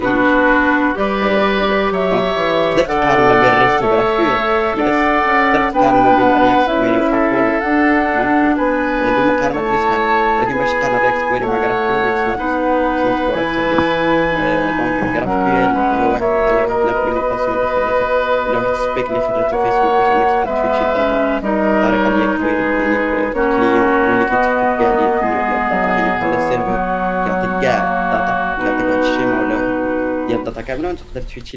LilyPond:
<<
  \new Staff \with { instrumentName = "flute" } { \time 4/4 \tempo 4 = 63 b'4 d''4 e''4 fis''4 | e''4 fis''4 g''8 fis''8 e''4 | fis''4 gis''4 a''4 gis''4 | fis''2 gis''2 |
fis''4 e''8 dis''2~ dis''8 | e''8 fis''4 e''4 dis''8 cis''8 b'8~ | b'8 cis''4 dis''2 cis''8~ | cis''2 b'2 | }
  \new Staff \with { instrumentName = "oboe" } { \time 4/4 fis'4 b'4 cis''4 d''4 | cis''4 d''4 b'4. a'8~ | a'4 b'4 cis''4 gis'4 | cis''4 b'2. |
ais'8 b'8 cis''8 ais'8 b'2~ | b'8 cis''4 b'4 ais'4 gis'8~ | gis'8 fis'2 gis'4. | fis'1 | }
  \new Staff \with { instrumentName = "clarinet" } { \time 4/4 d'4 g'2 a'4~ | a'2 d'4 e'4 | d'2 e'2~ | e'4 dis'4 e'4 dis'4 |
cis'4 fis'2.~ | fis'4. b8 cis'8 dis'4.~ | dis'8 cis'4 b2~ b8~ | b4 ais4 dis'2 | }
  \new Staff \with { instrumentName = "bassoon" } { \time 4/4 b4 g4 fis8 e8 d4 | a4 d'8 cis'8 b4 cis'4 | d'4 b4 a4 b4 | a4 b4 e2 |
fis8 gis8 ais8. b2~ b16~ | b8 ais4 gis4 g4 gis8~ | gis8 ais4 b8 ais8 gis8 fis8 e8 | fis2 b,2 | }
>>